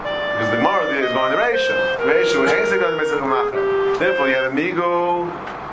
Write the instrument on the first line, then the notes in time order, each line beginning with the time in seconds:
clarinet
0.04 D5
1.00 D#5
1.51 C5
1.98 A#4
3.25 G#4
3.52 G4
3.99 C5